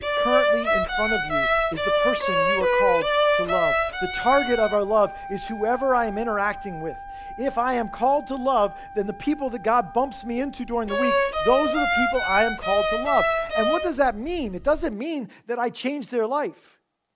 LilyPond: \new Staff \with { instrumentName = "violin" } { \time 4/4 \tempo 4 = 138 d''4. e''8 fis''4 e''4 | d''4 cis''4 b'4 d''4 | e''4 fis''2 g''4~ | g''1~ |
g''1~ | g''1~ | g''4 cis''4 dis''4 f''4 | fis''4 dis''4 e''4 dis''4 | }